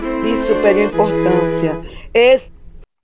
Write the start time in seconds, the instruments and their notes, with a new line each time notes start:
0.00 cello A3, viola C4, violin E4 C5
0.48 viola D4, violin F#4
0.91 cello E3, viola E4, violin G#4 B4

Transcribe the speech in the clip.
de superior importância. Esse,